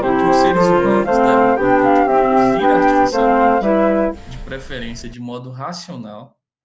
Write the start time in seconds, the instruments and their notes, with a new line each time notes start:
0.00 bassoon C3, clarinet E4, flute G4 C5
0.53 bassoon F3, clarinet F4, flute A4
0.78 bassoon G3, flute A#4
1.04 bassoon A3, clarinet C4, flute C5 F5
1.56 bassoon B3, clarinet D4, flute G4 G5
1.83 flute F5
2.05 bassoon C4, clarinet C4, flute E5
2.58 bassoon B3, clarinet D4, flute G5
3.11 bassoon A3, clarinet C4, flute C5 F5
3.60 bassoon G3, clarinet E4, flute B4 E5